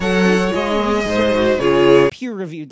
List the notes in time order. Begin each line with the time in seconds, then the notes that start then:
0.00 F#3 A4 C#5 F#5
0.52 G#3 G#4 D#5
1.05 G#2 C5
1.33 F#4
1.58 C#3 F4 G#4 C#5